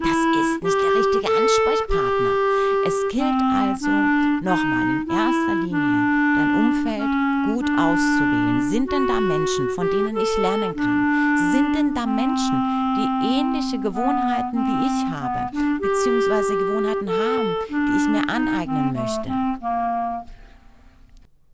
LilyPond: \new Staff \with { instrumentName = "clarinet" } { \time 4/4 \tempo 4 = 95 e'4 g'4 a'4 g'4~ | g'4 c'4 d'4 dis'4 | e'4 d'2 cis'4 | d'2 fis'4. g'8 |
a'4 d'2 c'4~ | c'2 b4 c'4 | b8 d'8 g'2 a'4 | d'4 dis'8 c'8 a8 c'8 ais4 | }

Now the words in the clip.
Das ist nicht der richtige Ansprechpartner. Es gilt also nochmal in erster Linie dein Umfeld gut auszuwählen. Sind denn da Menschen, von denen ich lernen kann? Sind denn da Menschen, die ähnliche Gewohnheiten wie ich habe, beziehungsweise Gewohnheiten haben, die ich mir aneignen möchte?